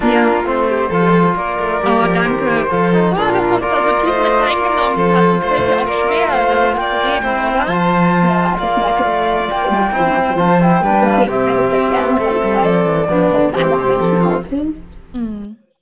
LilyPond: <<
  \new Staff \with { instrumentName = "flute" } { \time 4/4 \tempo 4 = 133 ais'4 c''2 d''4~ | d''4 c''2 ais'4 | d''4 dis''4 d''4 c''4~ | c''4 d''8 e''8 f''4 g''4~ |
g''4 a''2 f''4~ | f''4 g''2 a''8 g''8~ | g''8 f''8 e''2. | d''2 c''4 a'4 | }
  \new Staff \with { instrumentName = "violin" } { \time 4/4 f'4. g'8 a'4 ais'4~ | ais'2 a'4 f'4 | ais'4 c''4 ais'4 a'4 | c''4 ais'4 c''4 d''4 |
c''2. d''4~ | d''2 c''2 | b'4 g'2 a'4~ | a'4 d'4 g'4. f'8 | }
  \new Staff \with { instrumentName = "trombone" } { \time 4/4 d'4 c'4 f'2 | g'2 f'8 dis'8 d'4 | f'1~ | f'1 |
e'4 f'2.~ | f'2 e'4 f'8 e'8 | d'4 c'2.~ | c'4 b4 c'2 | }
  \new Staff \with { instrumentName = "cello" } { \time 4/4 ais4 a4 f4 ais8 a8 | g8 f8 dis4 f4 ais,4 | ais4 a4 ais4 f4 | a4 ais4 a4 ais4 |
c'4 f2 ais4 | a4 ais8 g8 c'4 f4 | g4 c4 c'8 b8 a8 g8 | f8 e8 f8 d8 e8 c8 f4 | }
>>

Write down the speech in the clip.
Ja. Ja. Oh, danke. Oh, dass du uns da so tief mit reingenommen hast. Das fällt dir auch schwer, darüber zu reden, oder? Ja, also ich merke, dass das emotional für mich ist. Das ist okay, ja. ich teile es ja gerne, weil ich weiß, dass es anderen Menschen auch hilft.